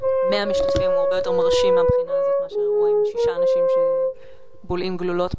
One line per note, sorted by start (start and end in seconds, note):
0.00 0.41 C5
0.42 1.25 C#5
1.25 2.06 B4
2.06 2.48 C#5
2.51 3.13 G#4
3.14 3.34 A#4
3.34 4.17 C5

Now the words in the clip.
100 משתתפים הוא הרבה יותר מרשים מהבחינה הזאת מאשר אירוע עם שישה אנשים שבולעים גלולות